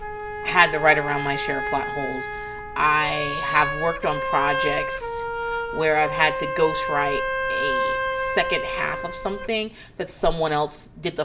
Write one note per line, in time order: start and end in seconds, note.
0.00 2.99 G#4
2.99 3.99 C#5
4.01 5.00 C5
5.00 6.00 A#4
6.00 9.48 C5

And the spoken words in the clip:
had to write around my share of plot holes. I have worked on projects where i've had to ghostwrite a second half of something that someone else did the